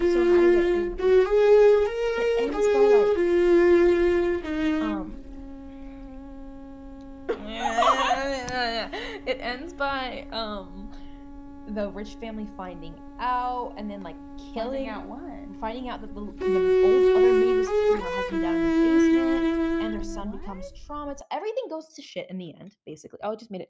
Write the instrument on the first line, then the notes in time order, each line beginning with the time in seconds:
viola
0.00 F4
0.98 F#4
1.25 G#4
1.86 A#4
2.53 G#4
3.15 F4
4.43 D#4
5.05 C#4
16.41 F#4
17.67 G#4
18.00 B4
18.31 E4